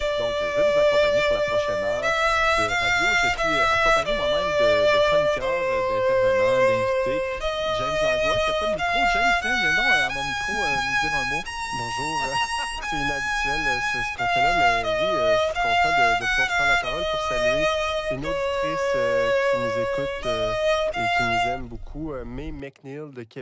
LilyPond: \new Staff \with { instrumentName = "violin" } { \time 4/4 \tempo 4 = 89 d''2. e''4 | f''4 e''4 d''2 | c''2. dis''4~ | dis''4 f''4 fis''4 gis''4~ |
gis''4 ais''2 gis''4~ | gis''4 f''4 dis''4 f''4 | fis''8 f''8 dis''2 cis''4~ | cis''2 dis''4 f''4 | }